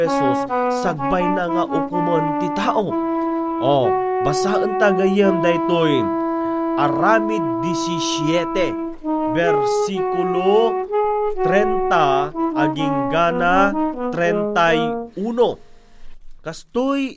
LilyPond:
\new Staff \with { instrumentName = "saxophone" } { \time 4/4 \tempo 4 = 127 cis'4 b4 cis'8 d'8 e'8 cis'8 | d'2 e'2 | fis'2. e'4~ | e'1~ |
e'2. dis'4 | gis'4 fis'2 gis'4 | fis'2 e'8 dis'8 cis'4 | b8 cis'8 dis'8 b8 gis4 ais4 | }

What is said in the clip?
Esos sagbay na nga ukuman ti tao o, basaan tagayam daytoy Aramid 17 versikulo 30 aging gana 31. Kastoy